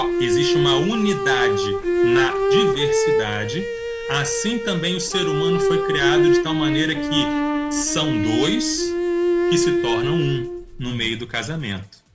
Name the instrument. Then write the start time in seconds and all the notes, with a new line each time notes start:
viola
0.00 F4
0.90 G4
1.83 F4
2.29 G4
2.78 A4
3.23 A#4
5.11 G4
6.00 F4
6.44 D#4
6.94 D4
7.86 D#4
8.77 F4